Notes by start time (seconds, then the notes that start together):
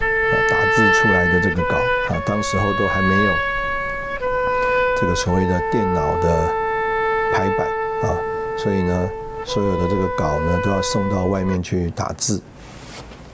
0.00 A4
1.57 B4
2.12 C#5
4.20 B4
5.27 A4
9.47 B4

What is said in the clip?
呃打字出来的这个稿啊，当时候都还没有这个所谓的电脑的排版啊。所以呢，所有的这个稿呢，都要送到外面去打字。